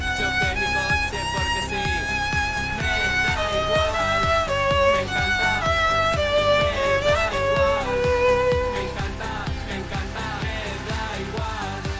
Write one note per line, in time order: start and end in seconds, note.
0.00 0.55 F#5
0.55 1.11 G#5
1.12 1.68 A#5
1.68 2.80 G#5
2.80 3.35 F#5
3.35 3.92 D#5
3.93 4.47 E5
4.47 5.03 C#5
5.07 5.61 F#5
5.61 6.16 E5
6.16 6.72 D5
6.74 7.01 C#5
7.01 7.15 D5
7.15 7.29 E5
7.31 7.84 C#5
7.84 8.96 B4